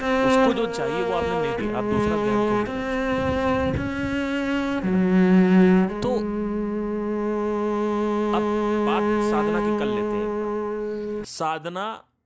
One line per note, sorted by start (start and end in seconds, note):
0.00 0.51 C4
0.51 1.58 A#3
1.60 2.66 G#3
2.66 3.73 C4
3.76 4.82 C#4
4.82 5.88 F#3
5.88 11.24 G#3